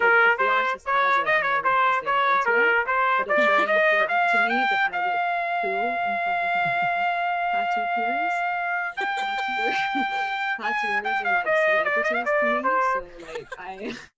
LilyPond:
\new Staff \with { instrumentName = "trumpet" } { \time 4/4 \tempo 4 = 147 ais'4 c''4 cis''4 dis''8 cis''8 | c''4 cis''4 ais'4 c''4 | d''4 dis''4 f''4 g''4 | f''1~ |
f''1~ | f''2 g''2~ | g''2 gis''4 g''8 f''8 | dis''4 d''8 dis''16 f''16 d''4 c''4 | }